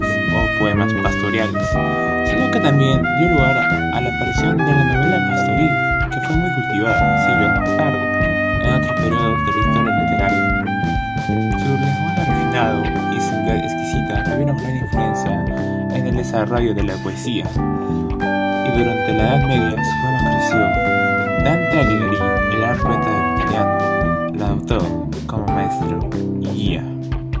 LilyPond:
\new Staff \with { instrumentName = "trumpet" } { \time 4/4 \tempo 4 = 79 dis''4 cis''4 dis''2 | f''4 fis''4 gis''8 fis''8 f''4 | fis''4 f''4 dis''2 | cis''4 f''4 g''2~ |
g''2. a''4~ | a''1 | g''2 a''4 f''4 | e''4 d''4 cis''4 d''4 | }